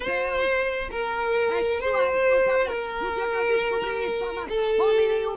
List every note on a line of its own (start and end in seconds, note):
0.00 0.90 C5
0.91 1.80 A#4
1.80 2.67 C5
2.67 4.47 A#4
4.48 5.35 A4